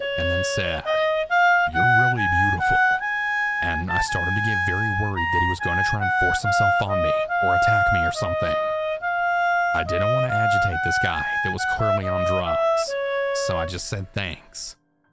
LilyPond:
\new Staff \with { instrumentName = "clarinet" } { \time 4/4 \tempo 4 = 140 cis''2 dis''4 f''4 | fis''4 gis''4 fis''4 gis''4~ | gis''4 a''8 gis''2~ gis''8 | ais''4 gis''4 fis''4 f''4 |
dis''4 f''2 dis''4~ | dis''4 f''2 dis''4 | f''4 fis''4 gis''4 fis''8 e''8 | dis''4 e''4 cis''2 | }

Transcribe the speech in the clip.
and then said, You're really beautiful. And I started to get very worried that he was going to try and force himself on me or attack me or something. I didn't want to agitate this guy that was clearly on drugs, so I just said thanks.